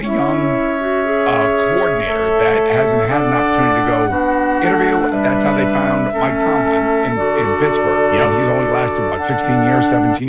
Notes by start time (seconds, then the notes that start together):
0.00 C#4 E4 C#5 E5
0.80 F#4
1.04 G#4
2.04 A3 A4
3.08 D4 D5 F#5
4.09 B3 D4 F#4
4.61 A3
5.11 G3 B4 E5
6.12 A3 C#4 A4
7.14 D3 F#4 D5
9.16 D4 F#5